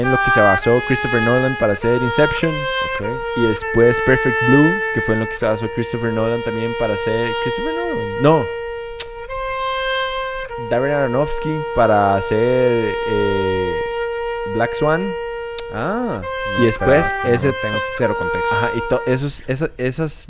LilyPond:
\new Staff \with { instrumentName = "oboe" } { \time 4/4 \tempo 4 = 100 g'4 gis'2 ais'4 | c''4 ais'4 a'2~ | a'4 ais'2.~ | ais'2.~ ais'8 c''8~ |
c''4. ais'2~ ais'8~ | ais'1~ | ais'2. c''4 | g'4 c''4 ais'2 | }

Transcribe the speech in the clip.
en lo que se basó Christopher Nolan para hacer Inception. Y después Perfect Blue, que fue en lo que se basó Christopher Nolan también para hacer... ¿Christopher Nolan? No. Darren Aronofsky para hacer eh, Black Swan. Ah. no Y después esperaba, es que ese- no tengo cero contexto. Ajá, y esos, esa- esas